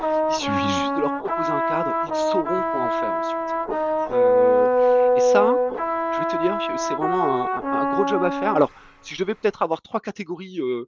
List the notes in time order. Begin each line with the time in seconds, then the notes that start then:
0.00 D#4
0.41 C#4
1.28 E4
2.09 D#4
2.45 E4
3.70 D#4
4.09 B3
5.78 E4
7.00 F#4
7.61 C#4